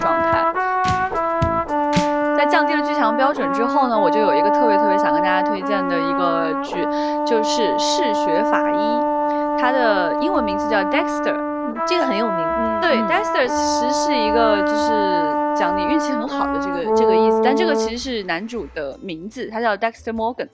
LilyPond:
\new Staff \with { instrumentName = "trombone" } { \time 4/4 \tempo 4 = 107 e'4 fis'4 e'4 d'4~ | d'2 cis'4 d'4~ | d'2 cis'2 | d'1~ |
d'1~ | d'4 e'2. | d'1~ | d'4 cis'4 a2 | }